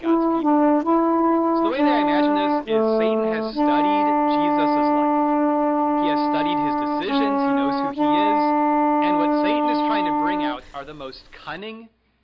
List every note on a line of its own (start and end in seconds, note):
0.00 0.41 E4
0.41 0.83 D4
0.83 1.71 E4
1.74 2.62 D4
2.63 3.51 A3
3.52 7.04 D4
7.04 7.92 C#4
7.93 10.58 D4